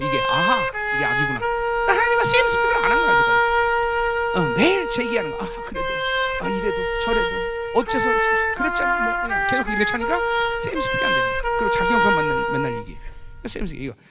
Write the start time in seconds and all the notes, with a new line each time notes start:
0.00 C5
0.73 G#4
1.40 A#4
5.74 C5
6.43 A#4
7.86 A4
8.57 F4
9.29 G4
9.65 G#4
9.99 A#4
10.74 C5
11.43 A#4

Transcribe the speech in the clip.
이게 아하 이게 악이구나. 그러니까 하나님과 세임 스피커를 안 한 거야 여기까지. 어, 매일 제기하는 거. 아 그래도 아 이래도 저래도 어째서 없으시? 그랬잖아. 뭐 그냥 계속 이렇게 차니까 스피커 안 되는 거야. 그리고 자기 형편 맨날 맨날 얘기해. 스피커 이거